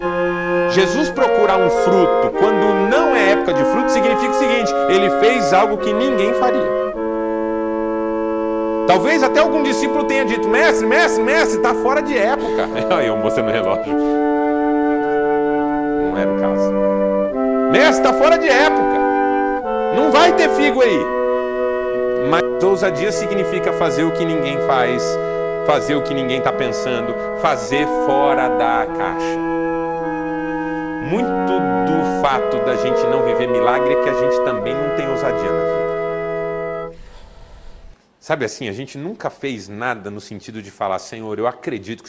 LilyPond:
<<
  \new Staff \with { instrumentName = "flute" } { \time 4/4 \tempo 4 = 52 gis''4 f''4 g''4 gis''4 | f''4 dis''4 cis''2~ | cis''2. e''4 | fis''2 d''4 e''4 |
g''4 fis''4 dis''4. e''8~ | e''1 | fis''4 gis''2 fis''4 | e''4 dis''4 e''2 | }
  \new Staff \with { instrumentName = "horn" } { \time 4/4 c''4 cis''8 c''8 ais'4 c''4 | cis''4 c''4 cis''2~ | cis''4 a'2 cis''4 | a'2 b'4 g'4~ |
g'4 c''4 b'2~ | b'1~ | b'2. ais'4 | b'1 | }
  \new Staff \with { instrumentName = "clarinet" } { \time 4/4 f'4 ais'8 gis'8 g'8 f'8 dis'8 gis'8~ | gis'4 fis'4 e'2~ | e'1 | d'2. c'4 |
d'4 a'8 g'8 fis'2 | gis'1 | dis'4 e'4 dis'4 cis'4 | gis'4 fis'4 gis'2 | }
  \new Staff \with { instrumentName = "bassoon" } { \time 4/4 f4 ais4 dis'8 cis'8 c'4 | cis'4 gis4 a2~ | a1 | d'4 d4 g4 c'4 |
b4 a4 b4 b,4 | e2. gis4 | b4 e2 fis4 | gis8 ais8 b4 e2 | }
>>